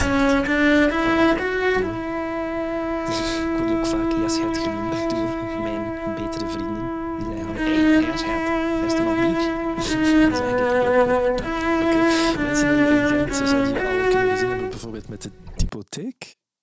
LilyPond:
\new Staff \with { instrumentName = "cello" } { \time 4/4 \tempo 4 = 131 cis'4 d'4 e'4 fis'4 | e'1~ | e'1~ | e'1~ |
e'8 dis'4 e'2~ e'8~ | e'4. dis'4 b4.~ | b4 e'2 d'4~ | d'4 cis'4 fis'2 | }